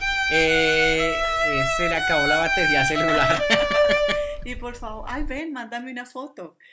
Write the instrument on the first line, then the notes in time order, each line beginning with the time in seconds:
violin
0.00 G5
0.47 F#5
0.98 E5
1.96 F#5
2.44 G5
2.94 E5
3.39 D5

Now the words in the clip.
eh, eh, se le acabó la batería celular. y por favor, ay, ven, mándame una foto.